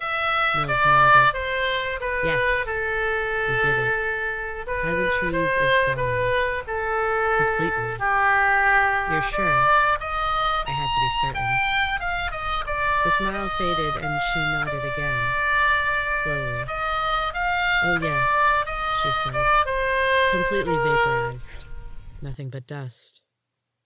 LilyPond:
\new Staff \with { instrumentName = "oboe" } { \time 4/4 \tempo 4 = 90 e''4 d''4 c''4 b'4 | a'2. b'4 | c''4 b'4 a'2 | g'2 d''4 dis''4 |
ais''4 g''4 f''8 dis''8 d''4 | dis''4 f''4 d''2~ | d''4 dis''4 f''4 d''4 | dis''4 d''8 c''4. ais'4 | }